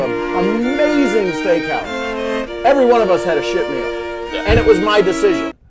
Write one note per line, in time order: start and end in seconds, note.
0.00 0.61 A#3
0.00 0.63 D4
0.00 0.60 F4
0.00 0.61 A#4
0.60 1.22 D4
0.60 1.23 F4
0.60 1.83 A#4
0.60 1.23 F5
1.22 1.84 D#4
1.22 1.85 D#4
1.22 1.84 G5
1.84 2.44 A3
1.84 2.47 C4
1.84 2.47 C5
1.84 2.15 F5
2.15 2.46 D#5
2.44 4.27 A#3
2.44 4.30 F4
2.44 5.52 A#4
2.44 4.28 D5
4.28 4.89 D#4
4.28 4.91 D#4
4.28 4.90 F#5
4.90 5.52 C#4
4.90 5.52 E4
4.90 5.52 E5